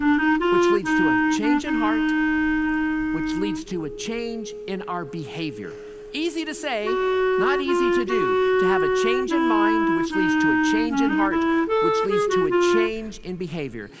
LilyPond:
\new Staff \with { instrumentName = "clarinet" } { \time 4/4 \tempo 4 = 149 d'8 dis'8 f'4 dis'4. d'8 | dis'1~ | dis'4 gis'2.~ | gis'1~ |
gis'4 fis'2 f'4 | fis'2. e'4~ | e'4 dis'2 cis'8 dis'8 | e'4 a'4 gis'8 fis'8 f'4 | }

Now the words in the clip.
which leads to a change in heart, which leads to a change in our behavior. Easy to say, not easy to do. To have a change in mind, which leads to a change in heart, which leads to a change in behavior.